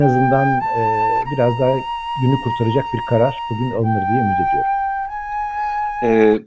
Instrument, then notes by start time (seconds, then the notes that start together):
flute
0.00 G5
0.60 A5
1.24 A#5
3.82 G5
5.07 G#5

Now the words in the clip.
azından e, biraz daha günü kurtaracak bir karar bugün alınır diye ümit ediyorum. Ee,